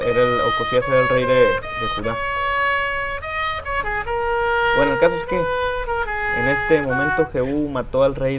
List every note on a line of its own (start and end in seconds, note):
0.00 0.80 D#5
0.80 1.20 C#5
1.20 1.61 C5
1.61 2.02 D#5
2.02 3.21 C#5
3.21 3.62 D#5
3.64 3.83 C#5
3.83 4.04 G#4
4.06 5.27 A#4
5.27 5.87 B4
5.87 6.06 A#4
6.06 6.87 G#4
6.88 7.28 F#4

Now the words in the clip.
el, Ocosías era el rey de, Judá. Bueno, el caso es que en este momento Jehú mató al rey